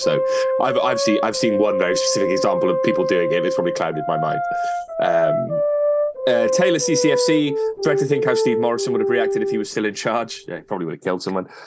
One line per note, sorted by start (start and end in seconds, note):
0.00 0.64 C5
0.64 1.28 C#5
1.31 3.89 C5
3.90 4.87 F5
4.88 5.49 E5
5.49 6.13 D5
6.15 6.78 C5
6.78 7.43 B4
7.43 7.76 A4
7.77 8.08 G4
8.08 8.73 A4
8.73 9.69 G4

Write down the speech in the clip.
So I've I've seen I've seen one very specific example of people doing it. It's probably clouded my mind. Um, uh, Taylor CCFC. Dread to think how Steve Morison would have reacted if he was still in charge. Yeah, he probably would have killed someone.